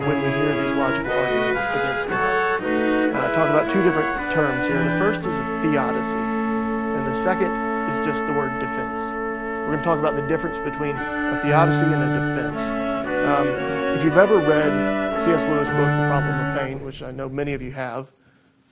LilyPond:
<<
  \new Staff \with { instrumentName = "clarinet" } { \time 4/4 \tempo 4 = 115 cis''2 dis''4 f''4 | fis''4 b'4 e''4 fis''4~ | fis''4 g''4 e''2~ | e''1~ |
e''1~ | e''4 fis''2. | e''4 b'4 cis''4 d''4 | e''2 fis''2 | }
  \new Staff \with { instrumentName = "trumpet" } { \time 4/4 gis'4. ais'8 b'2 | cis''4 fis'4 b'4 cis''4 | b'2 a'2~ | a'1~ |
a'1~ | a'1~ | a'4 fis'2. | b'4 a'2. | }
  \new Staff \with { instrumentName = "cello" } { \time 4/4 e'2 fis'4 gis'4 | a'4 dis'4 e'2 | d'2 cis'2~ | cis'1~ |
cis'1~ | cis'4 d'2. | cis'4 d'4 cis'4 b8 d'8~ | d'4 cis'4 d'4 cis'4 | }
  \new Staff \with { instrumentName = "double bass" } { \time 4/4 cis4 cis'4 b8 a8 gis4 | fis4 a4 gis4 ais4 | b4 e4 a2~ | a1~ |
a1~ | a4 d'4 d2 | a4 b4 ais4 b4 | g4 a4 d2 | }
>>